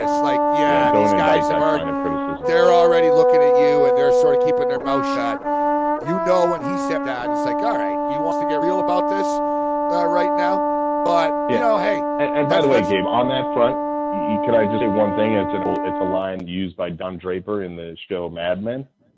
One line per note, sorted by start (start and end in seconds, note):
0.00 1.80 D4
1.80 2.39 C#4
2.39 4.79 B3
4.81 5.41 C#4
5.41 6.01 D4
6.02 6.59 E4
6.59 7.19 C#4
7.22 16.22 D4